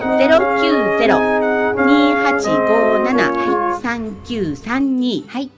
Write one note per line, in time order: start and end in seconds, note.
0.00 0.35 C4
0.00 0.34 D#4
0.00 0.35 D#5
0.00 0.35 F#5
0.35 1.03 C#4
0.35 1.05 C#4
0.35 2.77 G#4
0.35 0.71 F5
0.71 1.05 D#5
1.03 1.72 C4
1.03 1.74 D#4
1.03 1.40 G#5
1.41 1.75 F#5
1.74 2.43 C#4
1.74 2.44 C#4
1.74 2.43 F5
2.43 3.12 G#3
2.43 3.12 C4
2.43 3.10 D#5
2.78 3.10 F#4
3.10 3.45 A#3
3.10 3.46 C#4
3.10 3.79 F4
3.10 3.79 C#5
3.45 3.79 G#3
3.45 3.81 F4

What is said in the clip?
ゼロ九ゼロ二八五七はい。三九三二はい。